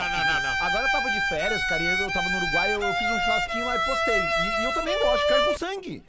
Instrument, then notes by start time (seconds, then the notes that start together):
violin
0.00 G5
1.38 F#5
2.08 G5
2.80 F5
3.48 E5
4.86 D5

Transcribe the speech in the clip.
não, não, não, não. Agora eu tava de férias, cara, e eu tava no Uruguai, eu, eu fiz um churrasquinho lá e postei. E, e eu também gosto de carne com sangue.